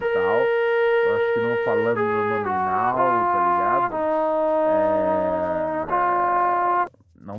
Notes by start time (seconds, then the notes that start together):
0.00 A#4
1.95 G#4
2.45 F#4
2.96 F4
3.90 D#4
5.89 F4